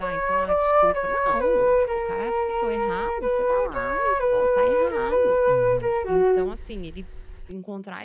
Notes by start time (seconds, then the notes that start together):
0.00 C#5
0.47 D5
0.94 C#5
1.40 B4
1.86 A#4
3.21 B4
3.74 C#5
4.19 B4
4.90 A#4
5.10 B4
5.81 A#4
6.04 F#4